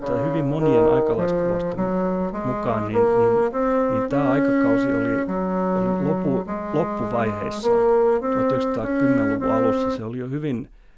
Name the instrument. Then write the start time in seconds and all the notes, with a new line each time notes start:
bassoon
0.00 C#3
0.58 D#3
1.16 F3
1.75 F#3
2.32 G#3
2.92 A#3
3.51 C4
4.09 C#4
5.27 F#3
6.46 G#3
7.62 A#3
8.20 C4
8.82 C#4
9.39 C4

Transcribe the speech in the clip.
hyvin monien aikalaiskuvausten mukaan, niin, niin, niin tämä aikakausi oli, oli lopu, loppuvaiheissaan. 1910-luvun alussa se oli jo hyvin,